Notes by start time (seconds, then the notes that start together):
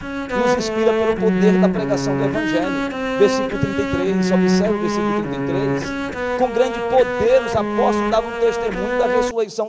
0.01 C#4
0.29 B3
0.58 A3
1.17 F#3
1.77 C#3
2.34 D#4
2.63 C#4
2.91 C4
3.52 C#4
4.06 F#3
4.67 G#3
5.23 C#3
5.83 C#4
6.13 B3
6.40 A#3
7.01 B3
7.28 A#3
7.56 G#3
8.13 A#3
8.74 B3